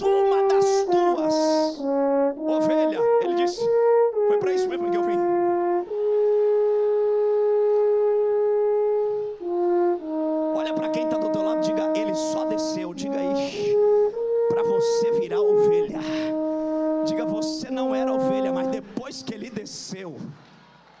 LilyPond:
\new Staff \with { instrumentName = "horn" } { \time 4/4 \tempo 4 = 102 g'4. f'8 dis'4 cis'4 | dis'4 ais'8 f'8 ais'4 gis'8 fis'8 | f'2 gis'2~ | gis'1 |
f'4 dis'2.~ | dis'2 cis'4 gis'4 | ais'2 gis'4 dis'4~ | dis'2 c'2 | }